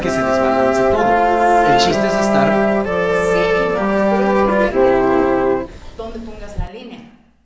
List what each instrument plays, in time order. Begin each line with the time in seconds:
0.00 bassoon C4, cello G4, saxophone C5, flute E5
0.95 bassoon A3, cello F4, flute F5
1.89 bassoon G3, cello G4, flute E5
2.85 bassoon F3, cello A4, flute D5
3.77 bassoon G3, cello G4
4.24 saxophone B4
4.50 cello F4
4.69 bassoon C3, cello E4, saxophone G4, flute C5